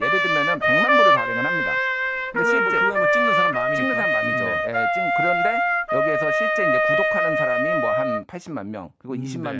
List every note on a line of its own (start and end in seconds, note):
0.00 0.59 D5
0.60 0.88 D#5
0.88 1.16 D5
1.16 2.34 C5
2.34 2.93 A#4
2.94 3.53 D5
3.53 4.71 D#5
4.73 5.88 F5
5.88 8.23 D#5